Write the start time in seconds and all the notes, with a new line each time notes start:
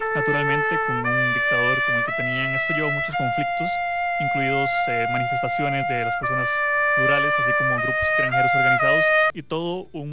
0.00 A4
1.03 D5
2.07 E5
3.12 F5
6.22 D5
7.77 D#5
8.30 F5
8.79 D#5